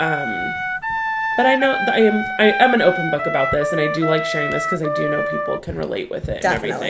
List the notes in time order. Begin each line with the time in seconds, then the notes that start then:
0.00 F#5
0.81 A5
1.60 G5
2.00 F#5
2.40 G5
2.77 F#5
3.17 E5
3.60 D5
4.00 E5
4.83 D5